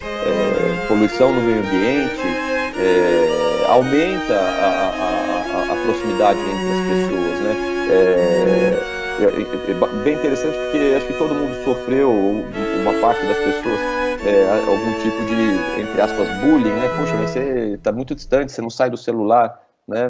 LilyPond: <<
  \new Staff \with { instrumentName = "violin" } { \time 4/4 \tempo 4 = 110 dis''4 f''2 g''4 | gis''4 ais''2 fis''8 g''8~ | g''4 gis''2 ais''4~ | ais''4 gis''2 ais''8 gis''8 |
fis''4 dis''2.~ | dis''2. e''4 | fis''4 gis''4 a''2 | gis''4 fis''4. e''4. | }
  \new Staff \with { instrumentName = "violin" } { \time 4/4 c''2 ais'2 | c''4 ais'4 d''4 dis''4~ | dis''2 cis''2~ | cis''1~ |
cis''4 b'2.~ | b'2. a'4~ | a'4 b'4 cis''2~ | cis''2 b'2 | }
  \new Staff \with { instrumentName = "viola" } { \time 4/4 gis'2 f'4 dis'4~ | dis'4 f'4 ais'2~ | ais'4 dis'4 f'2 | fis'4 f'2 fis'8 f'8 |
fis'1~ | fis'2. e'4 | d'2 e'2~ | e'2 dis'4 gis'4 | }
  \new Staff \with { instrumentName = "cello" } { \time 4/4 gis8 g8 f8 gis8 ais4 dis'8 d'8 | c'4 d'4 ais4 dis'4 | cis'4 c'4 cis'8 b8 ais8 gis8 | fis4 cis'2 fis4 |
ais4 b2.~ | b2. cis'4 | d'4 b4 a2 | cis'8 b8 a4 b4 e4 | }
>>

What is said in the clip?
é, poluição no meio ambiente, é, aumenta a, a, a, a, proximidade entre as pessoas, né? É, é, é, é, bem interessante porque acho que todo mundo sofreu, uma parte das pessoas, é, algum tipo de, entre aspas, bullying, né? Poxa, mas você está muito distante, você não sai do celular, né?